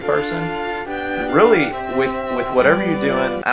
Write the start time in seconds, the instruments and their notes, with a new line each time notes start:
0.00 double bass D4, cello F4, flute A4, violin F5
0.85 double bass B3, cello D4, flute G4, violin G5
1.28 violin F5
1.71 cello C4, double bass C4, violin E5
2.57 double bass G3, cello B3, violin D5
3.02 flute F4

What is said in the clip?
person. Really with with whatever you're doing, I